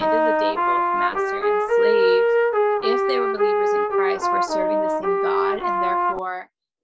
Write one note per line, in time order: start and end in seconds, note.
0.00 0.56 D#4
0.56 1.12 F4
1.14 1.41 G4
1.41 1.68 G#4
1.68 2.52 A#4
2.52 2.80 G#4
2.82 3.37 G4
3.37 3.90 G#4
3.90 4.18 G4
4.21 4.48 F4
4.48 5.02 D#4
5.02 5.58 G4
5.59 6.15 F4